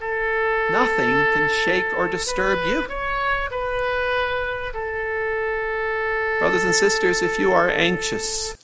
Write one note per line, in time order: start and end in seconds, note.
0.00 2.27 A4
2.27 2.88 B4
2.89 3.50 C#5
3.50 4.73 B4
4.73 8.55 A4